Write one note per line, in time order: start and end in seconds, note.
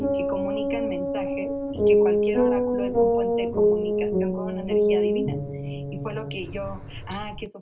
0.00 1.75 C#4
1.78 2.34 G#3
2.34 2.92 B3
2.94 3.52 A#3
3.54 4.11 G#3
4.11 4.68 F#3
4.68 5.26 G#3
5.26 6.42 C#3